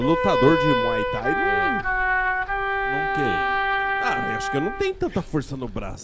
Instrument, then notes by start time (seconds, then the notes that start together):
oboe
0.00 B4
1.22 G4
1.83 F#4
2.47 G4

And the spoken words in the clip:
Lutador de Muay Thai não... Num quê? Ah, eu acho que eu não tenho tanta força no braço.